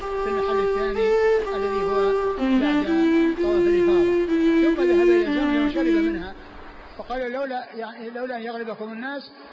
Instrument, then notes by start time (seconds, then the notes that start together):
viola
0.00 G4
0.95 A4
1.45 G4
2.37 C4
2.61 D4
2.86 E4
3.37 F4
4.28 E4
4.77 F4
5.25 D4
5.73 E4